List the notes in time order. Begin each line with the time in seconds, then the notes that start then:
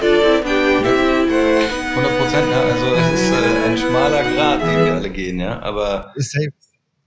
0.00 D4 F4 A4 D5
0.22 C4 E4
0.42 B3 D4 G4 G5
0.83 C4 E4 E5
1.28 A3 C5 F#5
1.70 B3 D#4 B4
2.92 E3 E4 G#5
3.12 F#3
3.36 G#3
3.55 A3
3.74 B3 F#5
4.17 B2 D#4
4.39 A4
4.58 E3 B3 G#4 E5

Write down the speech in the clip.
Ja, 100 Prozent, ne? Also es ist äh, ein schmaler Grad, den wir alle gehen, ja. Aber safe.